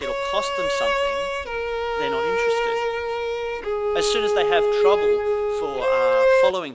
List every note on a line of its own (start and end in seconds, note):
0.01 1.45 C#5
1.45 3.62 A#4
3.63 5.80 G#4
5.80 6.51 C5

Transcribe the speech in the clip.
it'll cost them something, they're not interested. As soon as they have trouble for uh, following